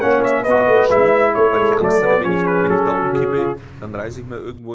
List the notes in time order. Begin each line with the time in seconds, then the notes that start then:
0.00 A#3 C#4 C#5 F#5
0.23 E5
0.41 B3 B4 D#5
0.49 F#4
0.67 A3
0.89 G#3 E4 E5
1.34 A3 A4 C#5
1.56 G#3
1.80 F#3 A3 D5
2.01 B3
2.22 F3 C#4 G#4 C#5
2.46 B4
2.68 F#3 A4
2.93 F#4
3.11 C#3 G#4
3.35 F4